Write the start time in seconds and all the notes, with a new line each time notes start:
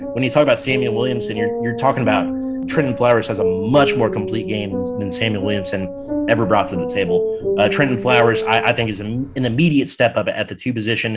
0.00 C#4
0.68 G#3
1.35 A#3
2.03 C4
2.71 C#4
3.36 A3
3.72 G#3
4.05 F#3
4.70 B3
5.39 C#4
6.08 D4
6.39 C#4
6.73 B3
7.06 A3
7.42 G3
8.07 A3